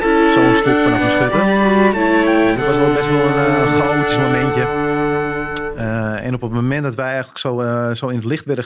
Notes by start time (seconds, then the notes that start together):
0.00 C#4 E4 A4 A5
0.61 D4 F#5
0.97 B3 D5
1.29 G3 G4 B5
1.63 F#4
1.92 A3 E4 C#5 A5
2.26 G5
2.57 D3 D4 A4 F#5
3.85 D4
4.49 D3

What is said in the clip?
Zo'n stuk vanaf mijn schutter. Dus dat was al best wel een, eh, een chaotisch momentje. Eh, en op het moment dat wij eigenlijk zo, eh, zo in het licht werden